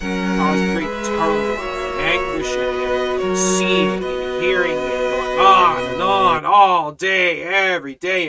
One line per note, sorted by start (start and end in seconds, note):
0.00 0.81 F#3
0.00 0.80 C#4
0.00 0.78 A#4
0.00 0.80 F#5
0.78 1.56 G#3
0.78 1.57 G#4
0.78 1.58 B4
0.78 2.40 E5
1.56 2.36 A#3
1.56 6.37 F#4
1.56 2.39 C#5
2.39 3.19 B3
2.39 3.19 B4
2.39 3.18 D#5
3.18 4.02 F#3
3.18 3.99 A#4
3.18 3.98 C#5
3.99 5.61 B3
3.99 6.38 B4
3.99 6.38 D#5
5.61 6.38 B2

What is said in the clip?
caused great turmoil and anguish in him, seeing and hearing it going on and on all day, every day.